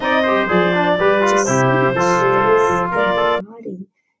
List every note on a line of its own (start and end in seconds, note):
0.00 0.49 C4
0.00 0.24 D#4
0.00 0.23 D5
0.00 0.48 D#5
0.23 0.48 G4
0.23 0.96 C5
0.48 0.98 F3
0.48 0.73 G#4
0.48 1.43 D5
0.74 0.99 D4
0.99 1.48 G3
0.99 1.21 G4
0.99 1.48 B4
1.21 1.45 F4
1.43 1.94 C3
1.43 1.95 E4
1.43 1.95 G4
1.43 2.90 C5
1.94 2.19 F3
1.94 3.40 F4
1.94 2.91 A4
2.19 2.43 G3
2.45 2.67 A3
2.67 2.92 F3
2.91 3.40 A#3
2.91 3.15 A#4
2.91 3.40 D5
3.16 3.40 A4